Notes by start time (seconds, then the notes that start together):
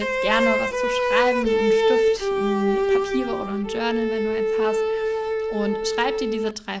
0.00 C5
0.71 B4
1.44 A4
2.19 G4
3.63 A4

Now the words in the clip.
jetzt gerne was zu schreiben, einen Stift, ein Papier oder ein Journal, wenn du eins hast und schreib dir diese drei